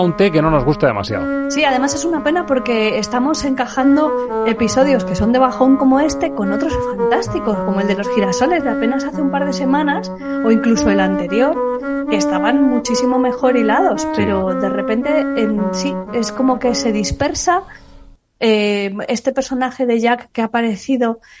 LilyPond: \new Staff \with { instrumentName = "bassoon" } { \time 4/4 \tempo 4 = 112 gis2 cis'4 cis4 | gis2. cis'8 b8 | a8 gis8 fis4 gis4 cis4 | cis'8 b8 ais8 gis8 fis4 b4 |
cis'4 fis2 cis'4 | d'4 cis'8 b8 cis'8 d'4. | b4 cis'4 dis'4 c'4 | cis'4 fis4 gis4 cis4 | }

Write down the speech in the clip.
a un té que no nos gusta demasiado. Sí, además es una pena porque estamos encajando episodios que son de bajón como este con otros fantásticos, como el de los girasoles de apenas hace un par de semanas o incluso el anterior, que estaban muchísimo mejor hilados, pero de repente em, sí, es como que se dispersa. Eh, este personaje de Jack que ha aparecido